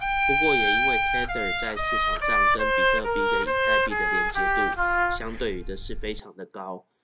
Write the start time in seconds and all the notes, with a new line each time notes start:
0.00 G5
1.28 F5
1.76 D#5
2.20 D5
2.58 C5
3.04 A#4
3.46 C5
3.89 G#4
4.34 G4
4.76 F4